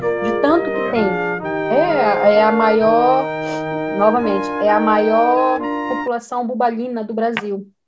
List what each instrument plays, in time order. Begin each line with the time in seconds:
0.00 tuba A#3, trombone A#3, horn F4, trumpet D5
0.24 tuba G#3
0.48 tuba G3, horn A#4, trumpet D#5
0.71 trombone C4
0.94 tuba F3, trombone D4, horn G#4, trumpet F5
1.38 tuba D#3, trombone D#4, horn G4, trumpet G5
1.86 tuba G#3, horn C5, trumpet F5
2.33 tuba A#3, trombone D4, horn A#4
2.80 tuba D#3, trombone D#4, trumpet G5
3.71 tuba D#4
4.18 tuba D4, trombone F4, trumpet G#5
4.66 trombone D#4, tuba D#4, trumpet G5
5.36 trumpet G#5
5.58 tuba D4, trombone F4, trumpet A#5